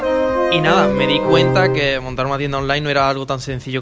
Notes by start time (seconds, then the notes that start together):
0.00 C4 D#4 C5 D#5
0.31 F4
0.62 G3 B4 D5
0.92 D#4 C5
1.23 C3 G4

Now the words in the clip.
Y nada, me di cuenta que montar una tienda online no era algo tan sencillo